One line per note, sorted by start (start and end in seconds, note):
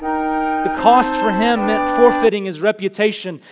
0.00 0.75 D#4
0.00 1.54 D#4
0.00 0.77 A#4
0.00 0.76 G5
0.75 1.52 C4
0.75 1.54 C5
0.75 1.53 A5
1.54 2.27 B3
1.54 2.27 D4
1.54 2.27 D5
1.54 2.27 G5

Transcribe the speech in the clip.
The cost for him meant forfeiting his reputation.